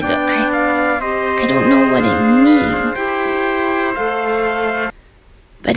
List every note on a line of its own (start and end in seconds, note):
0.00 0.99 B3
0.00 0.98 D4
0.00 1.00 D5
0.00 0.50 G5
0.52 1.00 F5
0.99 1.97 C4
0.99 1.48 G4
0.99 2.45 C5
0.99 1.99 D#5
1.48 2.95 G#4
1.97 2.95 D4
1.97 2.95 F5
2.45 2.70 B4
2.72 4.90 C5
2.95 3.94 E4
2.95 3.94 G4
2.95 3.93 G5
3.94 4.90 A3
3.94 4.90 A4
3.94 4.90 F5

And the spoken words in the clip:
don't, I, I don't know what it means. But